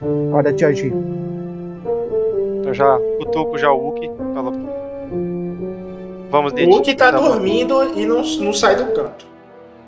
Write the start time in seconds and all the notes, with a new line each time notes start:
0.01 D3
0.47 G3
0.89 F3
1.84 A#3
2.10 A3
2.31 G3
2.78 A3
3.24 A#3
4.18 C4
4.63 C#4
5.10 F3
5.59 F#3
6.50 B3
6.74 C#4
6.98 D#4
7.22 B3
7.46 E4
7.93 D#4
8.38 C#4
8.63 B3
8.84 A3